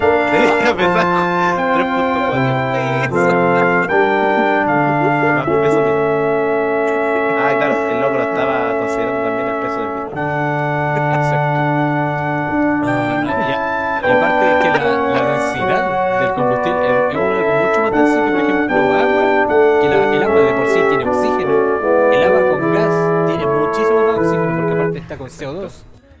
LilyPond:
<<
  \new Staff \with { instrumentName = "trumpet" } { \time 4/4 \tempo 4 = 77 f''4 a''4 g''2 | f''4 g''4 f''4 e''4~ | e''1~ | e''4 fis''2.~ |
fis''8 g''8 a''4 g''4 fis''4~ | fis''4 d''4 e''4 fis''4 | g''4 fis''4 e''4 d''4~ | d''2 cis''4 b'4 | }
  \new Staff \with { instrumentName = "horn" } { \time 4/4 ais'4 c''2~ c''8 ais'8 | a'4 ais'4 a'2~ | a'1~ | a'1~ |
a'2 b'4 cis''8 d''8 | cis''4 b'4 a'2 | g'4 a'4. g'8 fis'4 | e'8 fis'8 gis'4 a'4. gis'8 | }
  \new Staff \with { instrumentName = "trombone" } { \time 4/4 d'4 f'2 e'4 | c'4 d'2 cis'4~ | cis'1~ | cis'4 d'2.~ |
d'4 e'4 d'4 cis'4 | fis'2 e'4 d'8 cis'8 | d'2 cis'4 d'8 cis'8 | b4 e'2. | }
  \new Staff \with { instrumentName = "tuba" } { \time 4/4 ais4 f4 c'4 c4 | f4 g4 d4 a4~ | a1~ | a4 d2. |
d'4 cis'4 b4 ais4 | fis4 b4 cis'4 d'4 | b4 a8 g8 a4 b8 a8 | gis8 fis8 e4 a4 e4 | }
>>